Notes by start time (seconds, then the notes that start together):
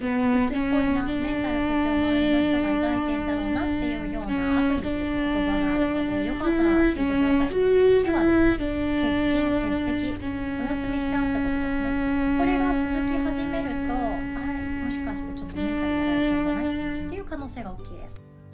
0.00 B3
0.53 C#4
1.06 D4
4.27 C#4
4.83 D4
6.43 E4
6.96 C#4
7.50 F#4
8.05 E4
8.58 D4
10.20 C#4
15.54 D4